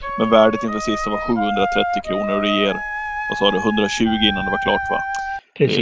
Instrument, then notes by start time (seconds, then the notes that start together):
flute
0.01 C#5
0.66 D#5
1.35 F5
2.04 D#5
2.67 G#5
4.04 G5